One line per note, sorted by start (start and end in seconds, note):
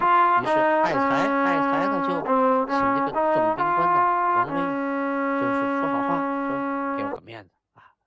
0.00 0.42 F4
0.45 0.90 D#4
0.90 2.24 C#4
2.26 2.67 C4
2.67 3.11 C#4
3.14 3.57 D#4
3.57 4.47 F4
4.47 7.16 C#4